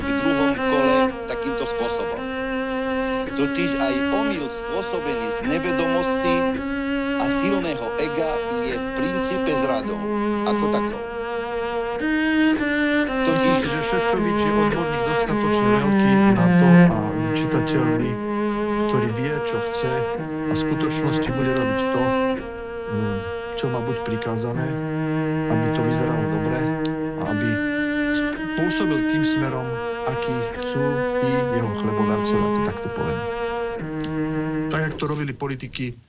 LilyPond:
\new Staff \with { instrumentName = "cello" } { \time 4/4 \tempo 4 = 55 cis'8 c'8 ais4 c'4 cis'4 | ais4 c'4 cis'4 ais4 | c'4 gis4 ais4 dis'8 d'8 | c'8 ais8 gis8 ais8 gis8 g8 f8 dis8~ |
dis8 gis4 ais4 dis4 c'8~ | c'8 ais2 dis4.~ | dis4 d'4 dis'4 ais4 | b4 gis4 ais4 dis4 | }